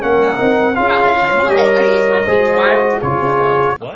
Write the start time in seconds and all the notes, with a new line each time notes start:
0.00 A#3 C#4 A#4 F#5
0.36 C4 D#4
0.75 C#4 F4 G#4 F5
1.14 C#5
1.47 G3 D#5
1.55 A#4
2.25 G#3 G#4 C5
2.64 F#4
2.98 C#3 F4 G#4 C#5